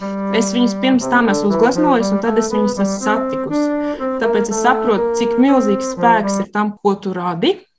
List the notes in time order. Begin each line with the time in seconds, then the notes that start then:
0.00 G3
0.99 C3
1.25 D3
1.47 E3
1.73 F3
1.98 G3
2.25 A3
2.49 B3
2.75 G3
2.99 C4
3.48 D4
3.98 C4
4.21 A#3
4.49 A3
4.95 A#3
5.46 C4
5.96 F3
6.22 G3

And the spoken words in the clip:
es viņus pirms tam esmu uzgleznojis, un tad es viņus esmu satikusi. Tāpēc es saprotu, cik milzīgs spēks ir tam, ko tu radi.